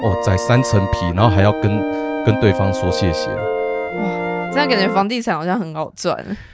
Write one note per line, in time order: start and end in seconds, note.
0.00 1.15 A#3
0.00 1.14 F4
0.00 1.15 D5
0.00 1.11 A#5
1.14 3.92 D#4
1.14 1.71 D#4
1.14 2.27 A#4
1.14 3.36 G5
1.71 2.26 D4
2.26 2.81 C4
2.26 3.91 C5
2.83 3.39 A#3
3.36 3.90 A3
3.36 5.03 F5
3.90 5.01 F3
3.90 4.48 D4
3.90 4.46 A#4
4.47 5.03 C4
4.47 5.03 A4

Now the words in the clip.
哦，宰三层皮，然后还要跟跟对方说谢谢。哇，这样感觉房地产好像很好赚。